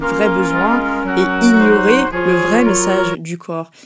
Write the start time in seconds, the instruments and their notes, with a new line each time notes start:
0.00 bassoon A#3, clarinet C#4, oboe F4, flute A#4
0.52 bassoon G#3
1.03 bassoon F#3, oboe F#4
1.56 clarinet D#4, flute C5
2.10 bassoon F3, clarinet F4, oboe G#4, flute C#5
2.64 bassoon F#3, oboe A#4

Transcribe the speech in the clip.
vrais besoins et ignorer le vrai message du corps.